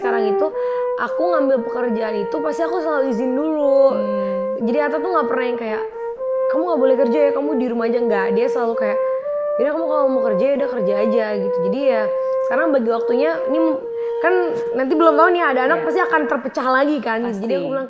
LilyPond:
\new Staff \with { instrumentName = "horn" } { \time 4/4 \tempo 4 = 117 g'4 b'4 c''4 ais'4~ | ais'2. c''4~ | c''4 ais'2 a'8 ais'8 | c''4 ais'4. a'8 ais'4~ |
ais'4 c''4 d''4 c''4~ | c''8 b'8 c''4 b'4 c''4~ | c''4 ais'4 c''4 ais'4~ | ais'4 a'4 ais'2 | }